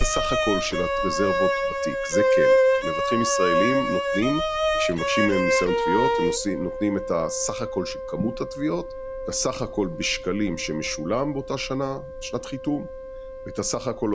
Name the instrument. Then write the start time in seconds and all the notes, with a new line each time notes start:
violin
0.00 D#5
0.72 C#5
2.11 C5
2.81 C#5
4.22 D#5
4.98 C#5
5.30 C5
5.66 A#4
6.35 C5